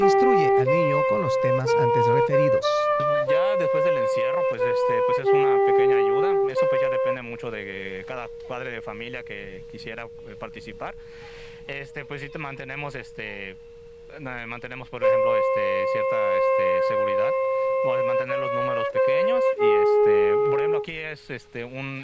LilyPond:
\new Staff \with { instrumentName = "saxophone" } { \time 4/4 \tempo 4 = 92 g'4 c''4. ais'4 c''8 | d''4 c''2 b'4 | g'2 c''4 ais'4~ | ais'1~ |
ais'1~ | ais'2. c''4~ | c''1 | cis''4 c''4 gis'2 | }